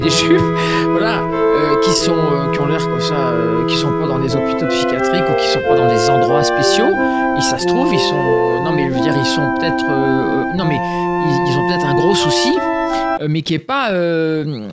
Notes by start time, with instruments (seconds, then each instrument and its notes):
0.00 tuba E3, saxophone E4, clarinet G#4, flute B4
1.29 tuba A3, clarinet A4, flute C5
1.98 tuba E3, clarinet G#4, flute B4
4.27 tuba C4, clarinet A4, flute E5
4.62 saxophone F4, clarinet B4
4.95 saxophone G4, clarinet C5
5.27 tuba A#3
5.62 tuba A3, saxophone F4, flute F5
6.26 tuba A#3, clarinet D5, flute G5
6.60 tuba G3
6.92 tuba C4, saxophone E4, clarinet C5
7.56 tuba F3, saxophone F4, flute A5
7.90 tuba G3
8.24 tuba A3
8.59 tuba F3
8.89 tuba C4, saxophone E4, flute G5
10.55 tuba F3, saxophone F4, flute A5
11.89 tuba F4
12.19 clarinet D5
12.53 tuba C#4, saxophone E4, clarinet E5
12.88 flute G5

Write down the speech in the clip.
des jupes, voilà, euh, qui sont, euh, qui ont l'air comme ça, qui sont pas dans des hôpitaux psychiatriques ou qui sont pas dans des endroits spéciaux, et ça se trouve, ils sont, non mais je veux dire, ils sont peut-être, non mais ils, ils ont peut-être un gros souci, mais qui est pas